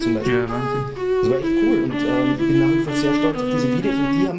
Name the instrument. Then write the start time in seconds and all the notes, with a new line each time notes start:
viola
0.00 E4
0.21 F#4
0.47 G#4
0.95 F#4
1.42 E4
1.91 D4
2.38 E4
2.88 D4
3.33 B3
3.81 C#4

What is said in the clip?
zum Beispiel. Ja, Wahnsinn. Das war echt cool und ähm, ich bin nach wie vor sehr stolz auf diese Videos und die haben